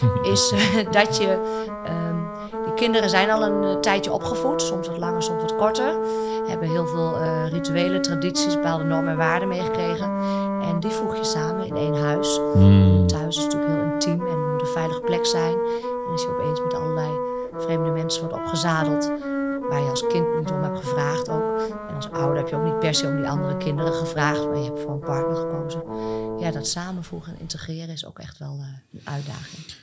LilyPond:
\new Staff \with { instrumentName = "bassoon" } { \time 4/4 \tempo 4 = 72 b4 a4 gis4 a4 | d4 e4 a2 | b4 cis'4 d'8 cis'8 b8 a8 | g4 a4 d2 |
d'4 b4 ais4 b4~ | b4 e4 e'8 d'8 cis'8 b8 | ais8 fis8 b8 a8 gis8 e8 a8 cis'8 | fis8 e8 d4 e4 a,4 | }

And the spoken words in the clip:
is uh, dat je. Um, die kinderen zijn al een uh, tijdje opgevoed, soms wat langer, soms wat korter. Hebben heel veel uh, rituelen, tradities, bepaalde normen en waarden meegekregen. En die voeg je samen in één huis. Mm. thuis is natuurlijk heel intiem en moet een veilige plek zijn. En als je opeens met allerlei vreemde mensen wordt opgezadeld waar je als kind niet om hebt gevraagd ook. En als ouder heb je ook niet per se om die andere kinderen gevraagd, maar je hebt voor een partner gekozen. Ja, dat samenvoegen en integreren is ook echt wel uh, een uitdaging.